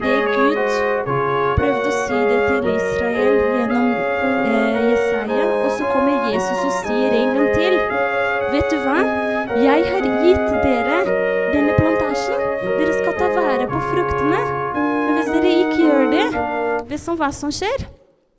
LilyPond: <<
  \new Staff \with { instrumentName = "trumpet" } { \time 4/4 \tempo 4 = 114 dis''8 cis''8 dis''4 cis''4 fis''4 | f''4 dis''2 f''4~ | f''4 fis''4 gis''2 | ais''4 gis''4 dis''4 f''4 |
fis''4 gis''4 fis''2 | f''4 dis''2 f''8 dis''8~ | dis''2 cis''2 | gis''4 fis''2 f''4 | }
  \new Staff \with { instrumentName = "horn" } { \time 4/4 cis''4 c''4 gis'4 cis''4~ | cis''2 c''4 cis''4~ | cis''2 c''4 cis''4~ | cis''4 c''2 cis''4~ |
cis''4 dis''4 cis''4 dis''4~ | dis''8 cis''4. c''4 cis''4~ | cis''4 c''4 gis'2 | ais'2 a'4 ais'4 | }
  \new Staff \with { instrumentName = "trombone" } { \time 4/4 gis'4 fis'4 f'4 fis'4 | gis'4 ais'4 gis'2~ | gis'4 ais'4 dis'4 f'4 | fis'8 f'8 dis'4 gis'2~ |
gis'2 ais'4 gis'4~ | gis'4 ais'4 gis'2 | ais'4 gis'8 fis'8 f'2~ | f'4 dis'4 c'4 d'4 | }
  \new Staff \with { instrumentName = "tuba" } { \time 4/4 gis2 cis4 ais4 | gis4 fis4 gis4 cis'4 | c'4 ais4 gis4 cis'4 | fis4 gis2 cis'4~ |
cis'4 c'4 ais4 c'4 | cis'4 fis4 gis4 cis'4 | fis4 gis4 cis2 | d'4 dis'2 ais4 | }
>>